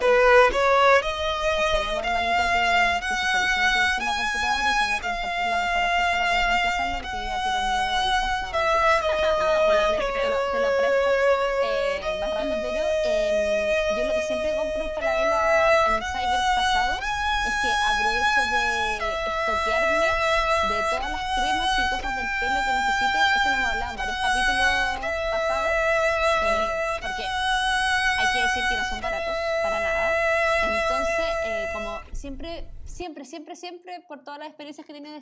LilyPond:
\new Staff \with { instrumentName = "violin" } { \time 4/4 \tempo 4 = 60 b'8 cis''8 dis''4 f''4 fis''4 | gis''4 f''2 fis''4~ | fis''8 e''8 dis''4 cis''2 | dis''2. e''4 |
fis''4 gis''2 e''4~ | e''4 fis''4 g''2 | fis''4 e''2 fis''4~ | fis''4 e''2. | }